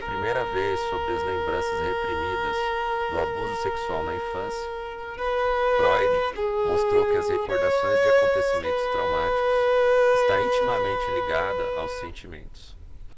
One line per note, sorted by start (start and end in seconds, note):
0.00 5.17 A#4
5.17 6.33 B4
6.36 7.48 G#4
7.48 8.63 C#5
8.63 12.09 B4